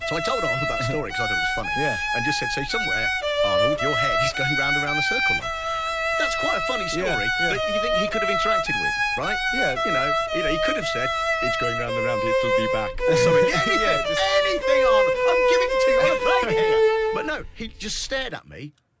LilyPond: \new Staff \with { instrumentName = "violin" } { \time 4/4 \tempo 4 = 111 e''2 fis''4 gis''4~ | gis''4 fis''4 d''4 e''4 | fis''4 g''4 e''2~ | e''4 fis''4 dis''4 e''4 |
gis''4 fis''4 e''4 dis''4 | e''2 c''2 | b'4 e''4 d''4 c''4 | b'4 c''4 b'8 a'4. | }